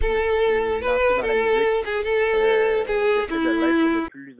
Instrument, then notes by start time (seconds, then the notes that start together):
violin
0.01 A4
0.81 B4
1.21 A4
1.85 G#4
2.04 A4
2.87 G#4
3.29 E4